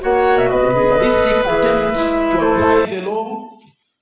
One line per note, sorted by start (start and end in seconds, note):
0.00 0.50 A#3
0.00 0.71 F#4
0.00 0.49 C#5
0.00 0.37 F#5
0.37 0.49 E5
0.49 1.45 B3
0.49 2.39 B4
0.49 1.44 D#5
0.73 0.96 G#4
0.96 1.44 A4
1.45 1.93 E3
1.45 1.93 G#4
1.45 2.40 E5
1.93 2.38 G#3
1.93 2.85 E4
2.38 2.85 A3
2.38 2.85 A4
2.38 2.85 C5